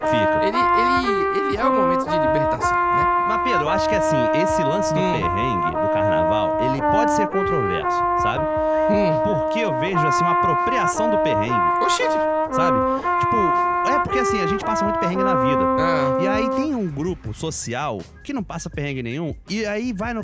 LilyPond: \new Staff \with { instrumentName = "trombone" } { \time 4/4 \tempo 4 = 115 dis'4 f'4 g'4 c'4 | dis'4 f'2 dis'4~ | dis'2 f'4 dis'4~ | dis'4 d'4 g'4 f'4 |
dis'2. f'4~ | f'4 dis'4 f'4 dis'4 | c'4 f'2 g'4 | e'4 c'2. | }